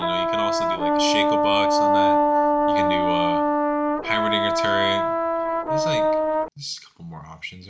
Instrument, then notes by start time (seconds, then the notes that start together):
trombone
0.00 E4
0.78 D4
4.03 E4
5.66 D#4